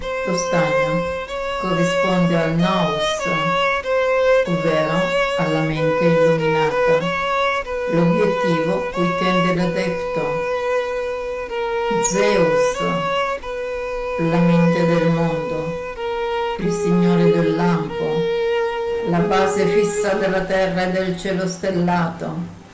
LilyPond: \new Staff \with { instrumentName = "violin" } { \time 4/4 \tempo 4 = 94 c''2 cis''2 | dis''4 cis''4 c''4 cis''4~ | cis''4 b'4 ais'8 b'8 cis''4 | b'2 cis''4 b'4~ |
b'2 ais'4 b'4 | cis''4 b'2.~ | b'4 ais'4 gis'2 | ais'2 gis'2 | }